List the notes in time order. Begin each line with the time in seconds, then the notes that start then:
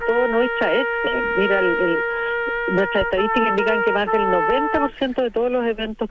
0.00 A#4
3.16 A4
3.58 A#4
4.06 A4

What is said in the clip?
todo no distraerse. Mira, el, nuestras estadísticas indican que más del 90% de todos los eventos